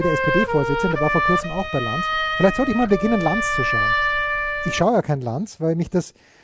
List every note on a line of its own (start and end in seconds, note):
0.00 0.47 C5
0.47 0.94 A#4
0.94 1.42 D5
1.42 2.89 D#5
2.89 4.83 D5